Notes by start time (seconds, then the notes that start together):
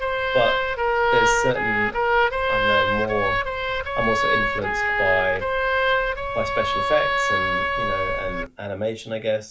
0.00 C5
0.77 A#4
1.54 G#4
1.93 A#4
2.31 C5
3.08 C#5
3.44 C5
3.85 C#5
4.62 G#4
5.40 C5
6.15 C#5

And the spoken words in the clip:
but there's certain I don't know more. I'm also influenced by by special effects and you know and animation, I guess.